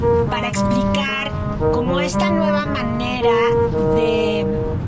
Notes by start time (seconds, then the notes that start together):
0.00 A#3
0.25 G#3
0.53 G3
1.05 G#3
1.58 D#3
1.84 F3
2.11 G3
2.63 G#3
3.20 A#3
3.70 D#3